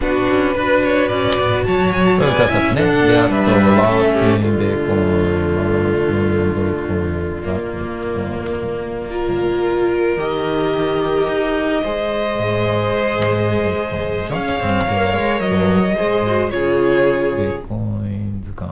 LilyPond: <<
  \new Staff \with { instrumentName = "violin" } { \time 4/4 \tempo 4 = 109 b'2. a''8 gis''16 a''16 | gis''4 fis''4 e''2 | d''1~ | d''1~ |
d''2~ d''8 dis''4.~ | dis''1~ | dis''2 f''2 | dis''2 cis''2 | }
  \new Staff \with { instrumentName = "violin" } { \time 4/4 fis'4 b'8 cis''8 d''4 cis''4 | d''8 e''8 a'4 b'4 a'8 g'8 | f'1~ | f'1~ |
f'8 ais'2.~ ais'8~ | ais'4. c''2~ c''8~ | c''2 cis''2~ | cis''4 c''4 gis'2 | }
  \new Staff \with { instrumentName = "viola" } { \time 4/4 d'4 fis'2.~ | fis'8 e'8 d'2 cis'4 | a1~ | a4. ais2~ ais8~ |
ais8 f'2 g'4.~ | g'4. gis'2~ gis'8~ | gis'2. ais'4~ | ais'4 gis'8 fis'8 f'2 | }
  \new Staff \with { instrumentName = "cello" } { \time 4/4 b8 cis'8 d'4 cis'8 b8 fis4 | b8 cis'8 d'4 g4 a4 | d1~ | d4. ais2~ ais8~ |
ais2~ ais8 dis4.~ | dis8 dis'4 gis2~ gis8~ | gis2 cis'8 c'8 ais8 gis8 | fis4 gis4 cis2 | }
>>